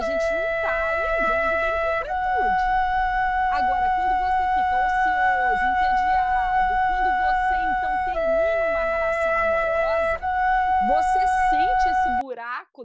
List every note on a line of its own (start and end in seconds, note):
0.00 2.03 E5
2.07 8.14 F#5
8.14 10.17 E5
10.20 12.21 F#5